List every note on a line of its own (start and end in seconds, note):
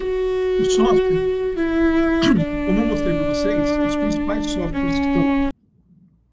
0.00 1.56 F#4
1.56 2.35 E4
2.36 4.73 D4
4.73 5.51 C#4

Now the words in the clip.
o software como eu mostrei para vocês, os principais softwares que estão